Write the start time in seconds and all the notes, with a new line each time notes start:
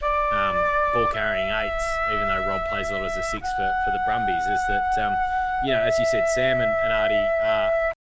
0.01 D5
1.13 E5
3.40 F#5
5.67 E5